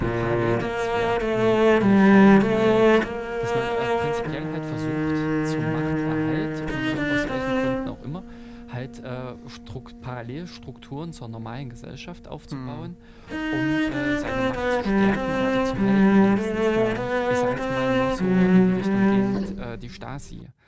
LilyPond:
\new Staff \with { instrumentName = "cello" } { \time 4/4 \tempo 4 = 99 ais,4 ais4 a4 g4 | a4 ais2 dis4~ | dis2. dis'8 d'8 | c'4 ais2.~ |
ais1~ | ais2 dis'4 d'8 c'8 | b8 g8 c'4 g4 a4 | b4 c'4 fis4 g4 | }